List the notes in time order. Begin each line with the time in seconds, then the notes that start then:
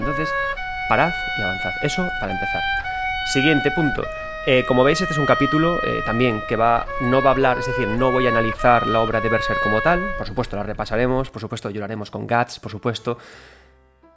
0.00 C#5
0.56 F#5
2.28 G5
2.83 F#5
4.02 D#5
6.86 C#5
7.40 B4
7.97 C#5
8.57 D#5
9.11 C#5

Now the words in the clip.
Entonces, parad y avanzad. Eso para empezar. Siguiente punto. Eh, como veis, este es un capítulo eh, también que va, no va a hablar, es decir, no voy a analizar la obra de Berser como tal. Por supuesto, la repasaremos, por supuesto, lloraremos con Guts, por supuesto